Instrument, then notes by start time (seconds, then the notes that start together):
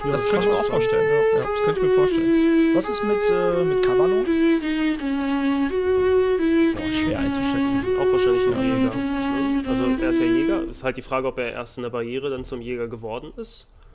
viola
0.00 G#4
0.70 A4
1.43 G#4
1.76 F#4
2.11 E4
2.83 G#4
3.52 F#4
4.26 E4
4.61 D#4
4.99 C#4
5.69 F#4
6.38 E4
6.78 D#4
7.14 C#4
7.82 F#4
8.53 C4
8.92 C#4
9.64 C4
9.97 E4